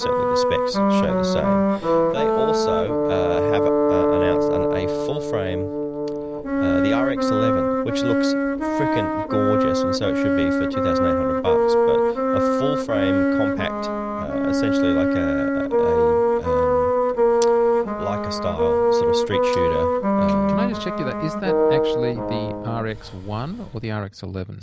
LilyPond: \new Staff \with { instrumentName = "bassoon" } { \time 4/4 \tempo 4 = 84 b4 g8 fis8 g8 e8 a4 | d1~ | d4 cis'4 c'4 cis'4 | dis'4 c'4 cis'4 c'4 |
ais4 c'4 cis'4 gis4 | cis'2 ais4 b4 | ais4 gis4 ais4 b4 | g4 gis4 dis4 gis,4 | }